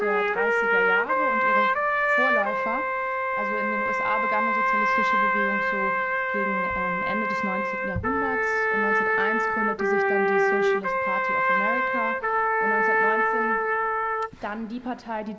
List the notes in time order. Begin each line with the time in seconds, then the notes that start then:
0.00 G#4
0.35 A#4
1.08 C5
1.75 D5
2.45 C5
8.03 A4
9.78 G4
10.84 C5
12.22 A4